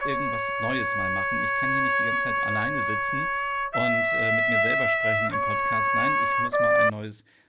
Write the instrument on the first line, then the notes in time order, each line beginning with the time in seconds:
trumpet
0.00 C#5
3.72 E5
5.31 C#5
6.52 D5